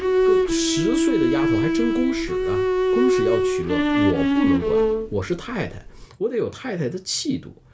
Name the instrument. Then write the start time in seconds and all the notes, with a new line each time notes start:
viola
0.00 F#4
0.48 E4
2.27 F#4
3.69 D4
4.14 C#4
4.60 A3